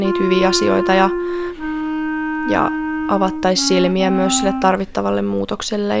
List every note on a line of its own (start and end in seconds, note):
0.00 1.55 F4
1.55 3.53 D#4
3.53 3.92 C#4
3.95 4.74 C4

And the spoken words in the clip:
niitä hyviä asioita ja, ja avattaisiin silmiä myös sille tarvittavalle muutokselle